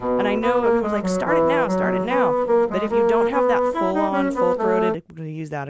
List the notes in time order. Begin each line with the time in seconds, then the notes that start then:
0.00 B2
0.41 B3
0.61 A#3
0.82 G#3
1.02 F#3
1.25 E3
1.66 F#3
2.07 B3
2.46 A#3
2.70 G#3
2.89 A#3
3.31 B3
3.73 E4
3.93 D#4
4.11 C#4
4.35 B3
4.57 A3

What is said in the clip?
And I know people are like, start it now, start it now. But if you don't have that full on, full throated, I'm going to use that